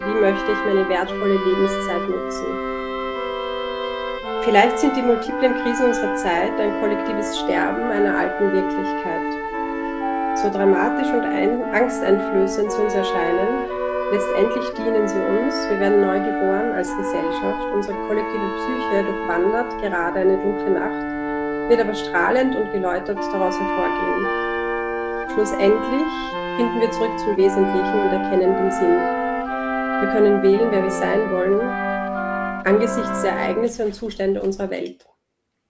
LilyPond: <<
  \new Staff \with { instrumentName = "flute" } { \time 4/4 \tempo 4 = 57 c''4 d''4 e''2 | fis''4 g''4 e''4 fis''4 | a''4. g''8 fis''4 e''4 | fis''4 d''4 e''4 fis''4 |
gis''4 a''2 fis''4~ | fis''2 a''4 g''4~ | g''4 a''4 g''4 f''4 | e''4 d''2 c''4 | }
  \new Staff \with { instrumentName = "oboe" } { \time 4/4 g'4 b'4 c''2~ | c''4 b'4 a'2~ | a'1 | cis''4 b'4 a'2 |
b'4 cis''2 a'4~ | a'2 d''2 | c''2 b'4 a'4 | g'4 a'4 g'8 f'8 e'4 | }
  \new Staff \with { instrumentName = "clarinet" } { \time 4/4 e'4 g'2. | a'4 d'4 e'4 d'4~ | d'4 e'4 d'4 cis'4 | fis'2 e'4 d'4~ |
d'4 e'2 d'4~ | d'2 f'2 | e'4 f'8 e'8 d'4 c'4~ | c'2 b4 g4 | }
  \new Staff \with { instrumentName = "bassoon" } { \time 4/4 c'4 g4 c'4 b4 | a4 b4 cis'4 d'4~ | d'4 cis'4 d'4 a4 | ais4 b4 cis'4 d'4 |
b4 a2 d4~ | d2 d'4 ais4 | c'4 f4 g4 a8 b8 | c'4 f4 g4 c4 | }
>>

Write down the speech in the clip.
Wie möchte ich meine wertvolle Lebenszeit nutzen? Vielleicht sind die multiplen Krisen unserer Zeit ein kollektives Sterben einer alten Wirklichkeit. So dramatisch und ein, angsteinflößend sie uns erscheinen, letztendlich dienen sie uns. Wir werden neu geboren als Gesellschaft. Unsere kollektive Psyche durchwandert gerade eine dunkle Nacht, wird aber strahlend und geläutert daraus hervorgehen. Schlussendlich finden wir zurück zum Wesentlichen und erkennen den Sinn. Wir können wählen, wer wir sein wollen, angesichts der Ereignisse und Zustände unserer Welt.